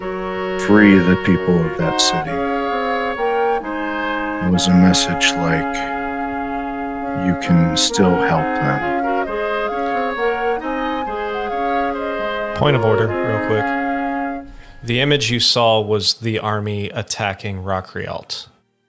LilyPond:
<<
  \new Staff \with { instrumentName = "flute" } { \time 4/4 \tempo 4 = 133 cis''1 | fis''4 f''2 g''4 | gis''2 f''2~ | f''1~ |
f''4. fis''2 f''8~ | f''8 dis''4 f''4 fis''4 gis''8~ | gis''4 fis''8 f''4 dis''4. | cis''4 dis''4 f''2 | }
  \new Staff \with { instrumentName = "oboe" } { \time 4/4 ais'1 | c''4 cis''2. | c''2 gis'2~ | gis'1~ |
gis'4. ais'4 gis'4. | ais'8 c''4 cis''2 dis''8~ | dis''8 c''4 cis''4 c''4. | ais'4 gis'2. | }
  \new Staff \with { instrumentName = "clarinet" } { \time 4/4 fis'1~ | fis'4 gis'2 ais'4 | dis'2 cis'2~ | cis'1~ |
cis'8 dis'4 cis'4 dis'4 f'8 | fis'8 gis'2 ais'4 dis'8~ | dis'8 gis'2.~ gis'8 | f'8 fis'8 f'8 dis'8 cis'2 | }
  \new Staff \with { instrumentName = "bassoon" } { \time 4/4 fis2. fis,8 f'8 | dis'4 cis'4 c'4 ais4 | gis2 cis2~ | cis2.~ cis8 cis'8~ |
cis'8 c'4 ais4 c'4 cis'8~ | cis'8 gis4 cis'8 c'8 ais4 c'8~ | c'8 gis4 cis'4. gis4 | ais4 c'4 cis'2 | }
>>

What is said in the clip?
free the people of that city. It was a message like you can still help them. Point of order, real quick. The image you saw was the army attacking Rockrialt.